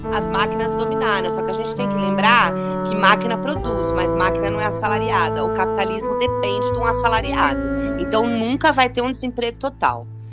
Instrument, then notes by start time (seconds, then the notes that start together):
bassoon
0.02 A3
1.76 G3
2.40 F#3
3.62 E3
4.83 A3
5.99 B3
7.20 C#4